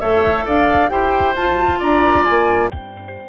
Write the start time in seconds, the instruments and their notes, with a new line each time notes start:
0.00 bassoon A3, clarinet A4, oboe C#5, flute E5
0.45 bassoon D4, oboe D5, flute F5
0.89 bassoon E4, clarinet G4, oboe C5, flute G5
1.35 bassoon F4, clarinet F4, flute A5
1.79 bassoon D4, oboe D5, flute A#5
2.24 bassoon A#3, flute G#5